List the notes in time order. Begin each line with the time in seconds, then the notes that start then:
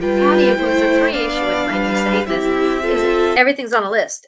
0.00 G3 F4 B4 G5
0.55 A3 E4 C5
1.12 B3 D4 D5 F5
1.70 G3 B4
2.25 C4 E4 G4 E5
2.82 F4 A4